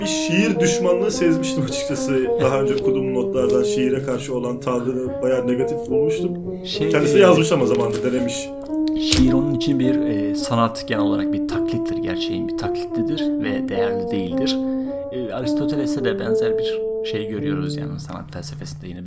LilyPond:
\new Staff \with { instrumentName = "tuba" } { \time 4/4 \tempo 4 = 107 dis'4 ais4 c'4 cis'8 c'8 | ais8 gis8 g4 gis4 cis4~ | cis4 cis'8 b8 ais8 a8 f8 fis8 | gis8 a4 gis4 cis'4 dis'8~ |
dis'8 e'4 d'4 cis'4 d'8~ | d'8 e'2 f'8 e'8 d'8 | c'8 ais4 c'4 cis'4 d'8~ | d'8 g8 a2 d4 | }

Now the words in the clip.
bir şiir düşmanlığı sezmiştim açıkçası. daha önce okuduğum notlardan şiire karşı olan tavrını bayağı negatif bulmuştum. Şey, Kendisi de yazmış ama zamanında denemiş. Şiir onun için bir e, sanat genel olarak bir taklittir. Gerçeğin bir taklitlidir ve değerli değildir. E, Aristoteles'e de benzer bir şey görüyoruz yani sanat felsefesinde yine